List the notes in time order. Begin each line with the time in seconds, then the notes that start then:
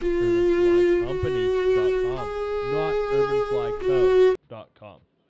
0.01 F4
1.06 F#4
2.16 G#4
3.81 F#4